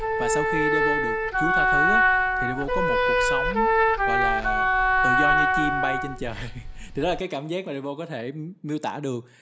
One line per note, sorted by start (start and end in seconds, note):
0.00 1.32 A4
1.32 2.64 F#4
2.67 3.54 B4
3.54 3.97 A4
3.97 4.41 G4
4.43 6.19 F#4